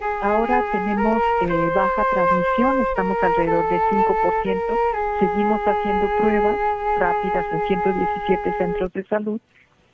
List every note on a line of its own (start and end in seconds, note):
0.00 0.97 G#4
0.97 1.46 A#4
1.48 2.95 C5
2.95 3.44 A#4
3.46 4.44 A4
4.45 4.92 A#4
4.92 8.86 G#4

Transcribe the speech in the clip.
ahora tenemos eh, baja transmisión, estamos alrededor del 5%, seguimos haciendo pruebas rápidas en 117 centros de salud